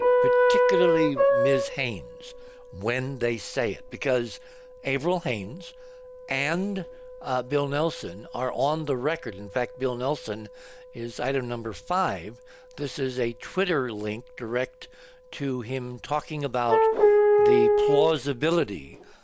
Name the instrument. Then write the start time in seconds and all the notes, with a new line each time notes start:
horn
0.00 B4
1.16 C#5
1.69 B4
16.68 A4
16.99 G#4